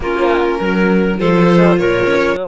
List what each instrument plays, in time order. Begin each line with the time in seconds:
0.00 cello A#3, viola C#4, clarinet F4, violin A#4
0.59 cello F#3, clarinet A#4
1.19 cello F3, viola F4, clarinet A4, violin C5
1.78 cello A#2, clarinet A#4, violin C#5
2.06 cello C#4